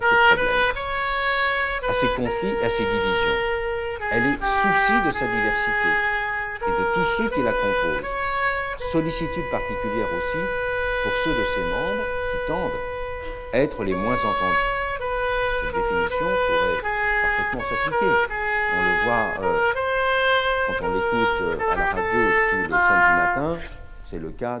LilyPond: \new Staff \with { instrumentName = "oboe" } { \time 4/4 \tempo 4 = 82 ais'8 b'8 cis''4. b'8 ais'4~ | ais'4. gis'8 g'4 gis'4~ | gis'4 ais'4 b'4 cis''4 | b'1~ |
b'2. cis''4~ | cis''8 b'4 ais'8 b'4 gis'4 | cis''8 ais'8 gis'4. ais'8 c''4~ | c''8 ais'4 a'16 g'16 a'4 f'4 | }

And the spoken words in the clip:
ses problèmes, à ses conflits et à ses divisions. Elle est souci de sa diversité et de tous ceux qui la composent. Sollicitude particulière aussi pour ceux de ses membres qui tendent être les moins entendus. Cette définition pourrait parfaitement s'appliquer. On le voit euh, quand on l'écoute euh, à la radio tous les samedis matins, c'est le cas